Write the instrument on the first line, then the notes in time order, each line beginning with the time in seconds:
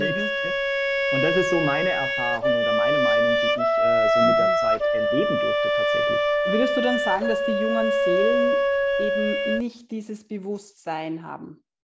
clarinet
0.00 C#5
2.42 D5
3.57 E5
4.79 D5
7.21 C#5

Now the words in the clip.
nächste. Mhm. Und das ist so meine Erfahrung oder meine Meinung, die ich äh, so mit der mhm. Zeit erleben durfte tatsächlich. Würdest du dann sagen, dass die jungen Seelen eben nicht dieses Bewusstsein haben?